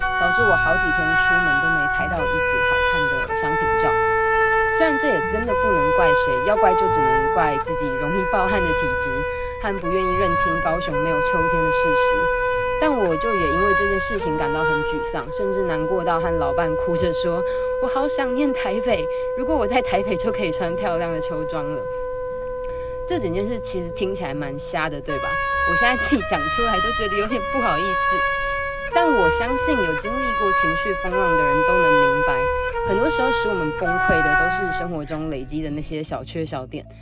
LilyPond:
\new Staff \with { instrumentName = "oboe" } { \time 4/4 \tempo 4 = 55 fis'2 b'4 a'4~ | a'4 b'4 a'4 b'4~ | b'4 cis''4 b'2 | cis''4 ais'4 b'2~ |
b'1~ | b'2. cis''4 | dis''4 cis''4. ais'8 b'8 cis''8~ | cis''8 b'4. ais'4 fis'4 | }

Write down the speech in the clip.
导致我好几天出门都没拍到一组好看的商品照。虽然这也真的不能怪谁，要怪就只能怪自己容易暴汗的体质和不愿意认清高雄没有秋天的事实。但我就也因为这件事情感到很沮丧，甚至难过到和老伴哭着说：“我好想念台北，如果我在台北就可以穿漂亮的秋装了。”这整件事其实听起来蛮瞎的，对吧？我现在自己讲出来都觉得有点不好意思。但我相信有经历过情绪风浪的人都能明白，很多时候使我们崩溃的都是生活中累积的那些小缺小点，